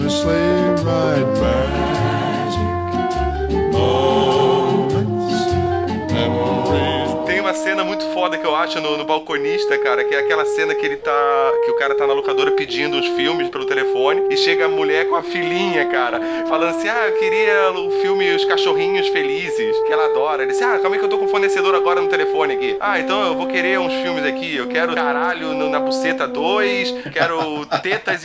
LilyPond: \new Staff \with { instrumentName = "horn" } { \time 4/4 \tempo 4 = 71 d'4 c'4 f'2 | g'2 f'4 dis'4~ | dis'2. gis'4~ | gis'4 ais'4 gis'8 g'8 f'4 |
g'2 f'4 e'4 | a'4 g'2 a'4 | g'2. c'4~ | c'4 b4 c'4 b4 | }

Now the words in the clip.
a sleigh ride. Magic moments, memories. Tem uma cena muito foda que eu acho no, no balconista, cara, que é aquela cena que ele tá. que o cara tá na locadora pedindo uns filmes pelo telefone e chega a mulher com a filhinha, cara, falando assim: ah, eu queria o filme Os Cachorrinhos Felizes, que ela adora. Ele disse: ah, calma aí que eu tô com o fornecedor agora no telefone aqui. Ah, então eu vou querer uns filmes aqui. Eu quero Caralho no- na Buceta 2, quero Tetas